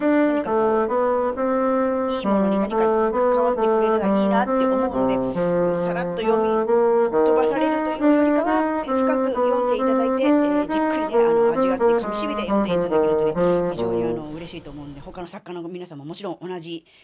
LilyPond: \new Staff \with { instrumentName = "bassoon" } { \time 4/4 \tempo 4 = 135 d'4 a4 b4 c'4~ | c'4 g4 a4 b4 | a4 g4 c'4 c4 | f2 a4 ais4 |
dis4 dis'4 d'4 dis'4 | c'4 b4 c'4 d'4 | dis'4 ais4 c'8 ais8 gis4 | g8 f8 dis4 f4 ais,4 | }